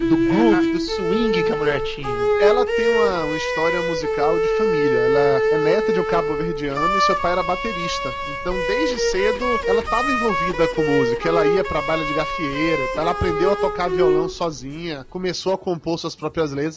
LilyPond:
\new Staff \with { instrumentName = "viola" } { \time 4/4 \tempo 4 = 134 e'2 a'2~ | a'8 gis'4. ais'4 b'4~ | b'4 a'2.~ | a'2. d''4 |
cis''2. b'4 | ais'8 b'8 cis''8 ais'8 dis''4 cis''8 b'8 | ais'4 gis'4 cis''2 | c''4 gis'2 fis'4 | }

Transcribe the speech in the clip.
Do groove, do swing que a mulher tinha. Ela tem uma, uma história musical de família. Ela é neta de um cabo-verdiano e seu pai era baterista. Então, desde cedo, ela estava envolvida com música. Ela ia pra baile de gafieira, tá? ela aprendeu a tocar violão sozinha, começou a compor suas próprias letras.